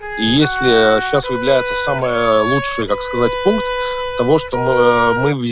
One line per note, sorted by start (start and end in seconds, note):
0.00 0.40 G#4
0.40 1.22 F#4
1.23 2.02 B4
2.02 2.84 C#5
2.87 4.51 B4
4.51 5.32 A#4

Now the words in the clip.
И если сейчас выявляется самый лучший, как сказать, пункт того, что мы, э, мы